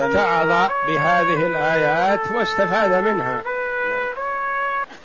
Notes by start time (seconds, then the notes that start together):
0.00 A#4
0.67 C#5
1.35 B4
2.07 A4
3.45 B4
4.16 C#5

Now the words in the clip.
واتعظ بهذه الآيات واستفاد منها. نعم.